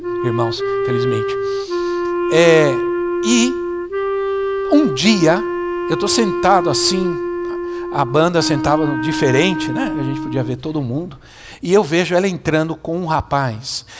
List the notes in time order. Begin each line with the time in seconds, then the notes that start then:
0.00 F4
0.56 G4
1.67 F4
3.89 G4
5.01 F4
8.33 D#4